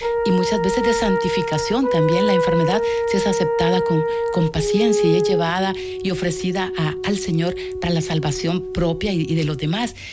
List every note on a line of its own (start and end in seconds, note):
0.01 1.82 A#4
1.82 2.71 B4
2.71 4.52 A#4
4.55 5.44 G#4
5.44 9.98 F#4